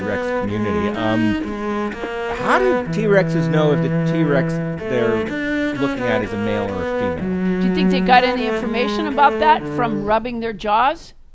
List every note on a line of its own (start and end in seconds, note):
0.00 0.48 B3
0.48 0.94 G#3
0.94 1.42 D#4
1.44 1.92 G#3
1.93 2.37 A#3
2.37 2.85 B3
2.86 4.78 E3
4.79 5.27 A3
5.29 5.76 D4
5.76 5.97 C#4
5.97 6.21 B3
6.25 6.69 A#3
6.69 7.17 B3
7.20 8.14 F#3
8.14 8.38 B3
8.38 8.62 A3
8.63 9.11 G#3
9.12 9.58 A3
9.58 10.06 D3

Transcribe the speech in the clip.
Rex community. Um, how do T Rexes know if the T Rex they're looking at is a male or a female? Do you think they got any information about that from rubbing their jaws?